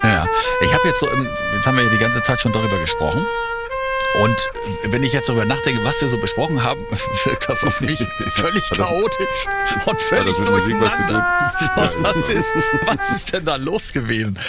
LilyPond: \new Staff \with { instrumentName = "oboe" } { \time 4/4 \tempo 4 = 146 g'8 a'8 b'4. cis''8 d''4~ | d''2 c''4 ais'4~ | ais'4 c''2 ais'4~ | ais'1~ |
ais'4 c''4 d''4 dis''4~ | dis''2 c''4 g'4 | a'4 ais'4 a'8 g'8 f'4 | fis'4 b'4 a'4. g'8 | }